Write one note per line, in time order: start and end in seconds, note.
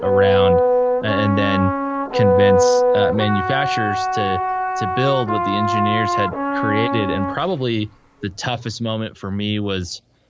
0.00 1.04 B3
1.04 2.09 C#4
2.11 3.17 B3
3.19 5.27 F#4
5.27 6.32 F4
6.33 7.38 C#4